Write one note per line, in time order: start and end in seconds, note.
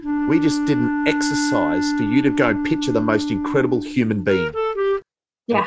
0.00 4.27 D4
4.27 4.51 A#4
4.53 4.75 A4
4.75 4.99 G4